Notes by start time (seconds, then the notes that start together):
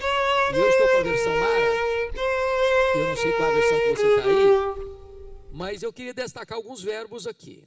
0.00 C#5
0.52 C5
1.03 A#4
2.16 C5
3.15 A#4
3.97 G#4
4.23 G4